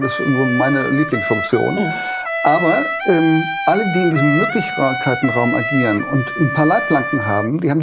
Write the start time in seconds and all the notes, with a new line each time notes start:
0.00 D5
1.11 E5
1.52 F#5
2.25 E5
3.00 G5
3.75 F#5
4.14 E5
4.49 F#5
5.23 E5
5.99 D5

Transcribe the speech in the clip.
Das ist irgendwo meine Lieblingsfunktion. Mhm. Aber ähm, alle, die in diesem Möglichkeitenraum agieren und ein paar Leitplanken haben, die, haben